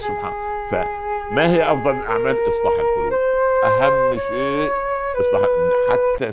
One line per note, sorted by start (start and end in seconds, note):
0.00 2.07 G#4
2.07 3.10 A#4
3.10 4.14 C5
4.14 5.14 C#5
5.14 6.17 B4